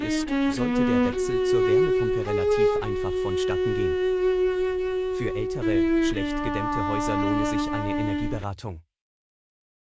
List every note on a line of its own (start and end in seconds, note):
0.00 0.27 D#4
0.28 0.56 C#4
0.57 1.12 B3
1.12 2.24 F#4
2.25 2.81 G#4
2.82 5.61 F#4
5.61 6.15 E4
6.15 8.39 D4